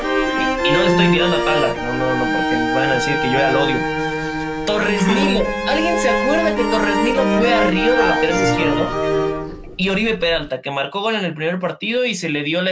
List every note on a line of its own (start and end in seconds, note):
0.00 0.30 D#4
0.00 0.26 G4
0.00 1.16 C5
0.00 0.57 G5
0.26 0.59 C4
0.26 0.55 D#4
0.57 0.88 F4
0.57 1.76 F4
0.57 1.15 A5
0.88 1.17 F3
1.16 1.75 A#3
1.16 1.74 D5
1.16 1.75 A#5
1.75 2.92 D#4
1.75 6.56 D#4
1.75 5.36 A#4
1.75 4.81 G5
2.92 4.81 D#3
4.81 5.40 G3
4.81 5.40 A#5
5.36 7.14 G#3
5.36 6.52 C5
5.44 6.56 G#5
6.54 7.14 D4
6.54 7.41 A#4
6.54 7.14 A#5
7.14 7.43 G3
7.14 8.31 D#4
7.14 7.42 D#5
7.42 7.70 G#3
7.42 7.72 C5
7.42 7.71 F5
7.70 8.28 A#3
7.70 9.46 A#4
7.70 8.29 G5
8.29 8.90 A#2
8.29 8.89 D4
8.29 8.59 F5
8.59 9.46 D#5
8.91 9.49 D#3
8.91 9.49 G4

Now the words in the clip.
Y, y, no le estoy tirando a Tala, no, no, no, porque van a decir que yo era el odio. Torres Nilo, ¿alguien se acuerda que Torres Nilo fue a Río de lateral izquierdo? Y Oribe Peralta, que marcó gol en el primer partido y se le dio la